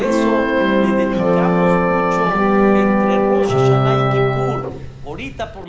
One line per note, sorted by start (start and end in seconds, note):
0.00 0.58 A3
0.00 2.32 C4
0.00 1.19 E4
0.00 1.15 C5
0.58 1.16 G3
1.17 2.29 F3
1.17 2.31 A4
1.17 3.48 D5
2.29 3.44 G3
2.29 3.48 B3
2.29 4.62 G4
3.48 4.64 C3
3.48 4.63 G3
3.48 4.63 E5